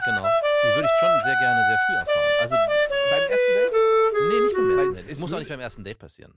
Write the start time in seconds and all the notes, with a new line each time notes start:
0.00 F#5
0.22 E5
0.42 D5
0.82 E5
1.23 F#5
2.06 D5
2.50 E5
2.67 D5
2.90 C#5
3.29 B4
3.71 A4
4.12 G#4
4.51 F#4